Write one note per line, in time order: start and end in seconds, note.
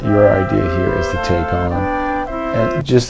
0.00 0.57 C4
0.00 0.85 C4
0.00 0.57 G4
0.00 1.13 E5
0.57 1.15 G4
0.57 1.70 C5
0.85 1.14 B3
1.13 1.71 A3
1.13 1.70 A4
1.13 1.69 F5
1.69 2.27 B3
1.69 2.27 D4
1.69 2.26 D5
1.69 2.26 G5
2.26 2.81 C4
2.26 2.55 E4
2.26 2.81 C5
2.26 2.81 E5
2.55 2.81 F4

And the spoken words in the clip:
your idea here is to take on, and just